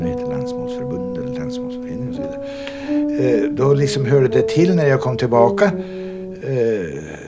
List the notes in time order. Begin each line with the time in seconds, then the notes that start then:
0.00 B3
2.14 C#4
2.85 D4
3.57 G#3
4.28 A3
5.34 G3
5.70 F#3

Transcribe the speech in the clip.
heter, landsmålsförbund eller landsmålsförening och så vidare. Eh, då liksom hörde det till när jag kom tillbaka eh,